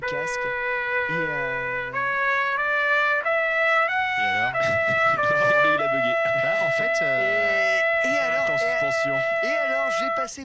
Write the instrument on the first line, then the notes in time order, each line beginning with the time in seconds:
trumpet
0.01 B4
1.93 C#5
2.57 D5
3.24 E5
3.88 F#5
4.53 E5
5.17 D5
5.78 E5